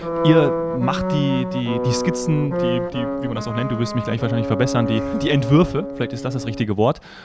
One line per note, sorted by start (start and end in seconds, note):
0.00 0.79 E3
0.79 1.62 F#3
1.63 2.47 B2
2.50 2.91 F3
2.91 3.33 C#3
3.33 4.16 G#3
4.16 6.66 C#3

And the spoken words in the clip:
Ihr macht die, die, die Skizzen, die, die, wie man das auch nennt, du wirst mich gleich wahrscheinlich verbessern, die, die Entwürfe, vielleicht ist das das richtige Wort.